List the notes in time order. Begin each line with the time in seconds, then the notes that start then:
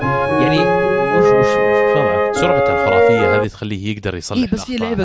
0.00 C#3 F4 C#5 G#5
0.28 D#3 F#4
0.54 F3 G#4
0.82 F#3
1.09 G#3 C5
1.24 D#5
2.34 C#4 C#5 F5
2.87 A#3 A#4
3.18 G#4 C5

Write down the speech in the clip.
يعني وش وش وش وضعه؟ سرعته الخرافية هذه تخليه يقدر يصلح إيه بس في لعيبه